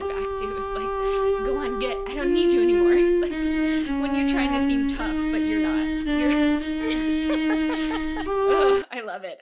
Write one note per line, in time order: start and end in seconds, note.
0.00 2.19 G4
2.20 3.30 F4
3.30 3.85 D#4
3.86 4.96 C#4
4.99 6.06 D#4
6.06 6.61 D4
6.61 8.26 D#4
8.26 8.81 G4